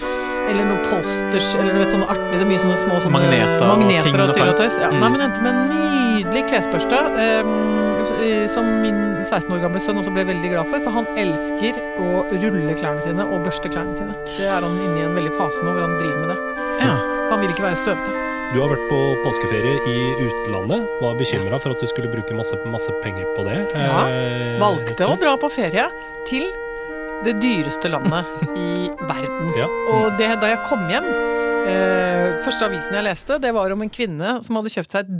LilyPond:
<<
  \new Staff \with { instrumentName = "clarinet" } { \time 4/4 \tempo 4 = 58 b'4. cis''8 d''4 e''4 | fis''8 g''16 a''16 g''8 fis''8 e''4 d''4 | e''4 fis''2.~ | fis''1 |
g''4. a''8 ais''2 | g''1~ | g''1~ | g''4 f''2 g''4 | }
  \new Staff \with { instrumentName = "trumpet" } { \time 4/4 fis'4 g'4 a'4 b'8 cis''8 | d''2 a'8 g'8 fis'4 | a'1~ | a'2 d''2~ |
d''4 c''4 d''2 | ais'1~ | ais'1 | c''2 ais'2 | }
  \new Staff \with { instrumentName = "viola" } { \time 4/4 d'4. e'8 fis'4 g'4 | a'8 fis'8 d'4 cis'4 d'4 | e'4 d'2.~ | d'2 a'2 |
d'4 dis'4 f'2 | dis'1~ | dis'1~ | dis'2 d'4 ais4 | }
  \new Staff \with { instrumentName = "bassoon" } { \time 4/4 b8 a8 g4 fis4 e4 | d4 g4 a4 b4 | cis'4 d'2. | d2 d'4 c'4 |
b4 c'4 ais2 | dis1~ | dis2 dis'4. d'8 | c'8 ais8 gis4 ais4 dis4 | }
>>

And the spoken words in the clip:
Eller noen posters, eller du vet sånne artige Det er mye sånne små sånne Magneter magneter og, og ting og tøys. Ja. Mm. Nei, men endte med en nydelig klesbørste, eh, som min 16 år gamle sønn også ble veldig glad for. For han elsker å rulle klærne sine og børste klærne sine. Det er han inne i en veldig fase nå hvor han driver med det. Ja. Han vil ikke være støvete. Du har vært på påskeferie i utlandet. Var bekymra for at du skulle bruke masse, masse penger på det. Ja, Eh, Valgte å dra på ferie til det dyreste landet i verden. Ja. Og det, da jeg kom hjem eh, Første avisen jeg leste, det var om en kvinne som hadde kjøpt seg et